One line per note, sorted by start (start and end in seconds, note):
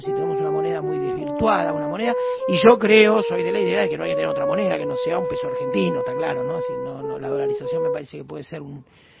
0.03 0.80 G4
0.80 1.19 F#4
1.19 1.99 D4
1.99 2.39 B4
2.39 2.79 C5
2.80 4.00 A#4
4.00 4.78 C#5
4.78 6.98 B4
6.99 7.19 A4
7.20 7.60 G#4
7.61 7.99 B4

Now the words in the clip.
Si tenemos una moneda muy desvirtuada, una moneda, y yo creo, soy de la idea de que no hay que tener otra moneda que no sea un peso argentino, está claro, ¿no? Si no, no la dolarización me parece que puede ser un,